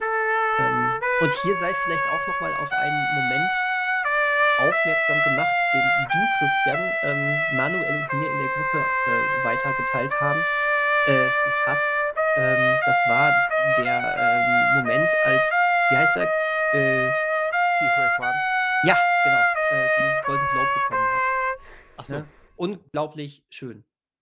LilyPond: \new Staff \with { instrumentName = "trumpet" } { \time 4/4 \tempo 4 = 89 a'4. b'8 cis''2 | fis''2 d''4 e''4 | f''4 g''4 e''2 | c''2. d''4~ |
d''2 dis''4 f''4 | dis''8 f''16 fis''16 f''4 dis''4 f''4 | dis''2 f''4 fis''4 | f''4 dis''4 cis''4 c''4 | }